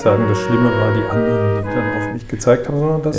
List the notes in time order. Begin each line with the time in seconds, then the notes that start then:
0.00 F#3 F#4 A#4 C#5
0.58 E3
1.09 D#3 G4 D#5
1.62 G#3 D#4 G#4 B4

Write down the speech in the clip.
sagen, das Schlimme war die anderen, die dann auf mich gezeigt haben, sondern das,